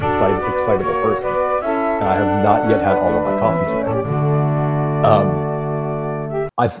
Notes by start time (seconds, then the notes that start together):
0.00 D4 F#4 A4 D5
0.39 B3 B4
0.79 A#3 C#5
1.21 B3 B4 D5
1.61 C#4 E4 A4 E5
2.02 D4 F#5
2.65 C#4
2.84 B3 B4
3.05 A3
3.23 G3 E5
3.43 E3 C#4
3.53 B3
3.65 A3 C#4
3.84 A2 A4 D5
3.93 G4
4.04 D3 A3 F#4
6.28 G4 E5